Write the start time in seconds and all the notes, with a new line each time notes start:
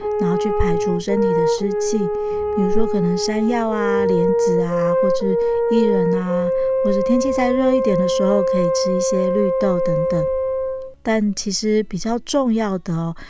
0.00 G#4
1.07 A#4
1.58 G#4
3.68 A#4
4.69 C5
5.19 A#4
6.25 C5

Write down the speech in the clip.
然后去排除身体的湿气。比如说，可能山药啊、莲子啊，或是薏仁啊，或者天气再热一点的时候，可以吃一些绿豆等等。但其实比较重要的哦，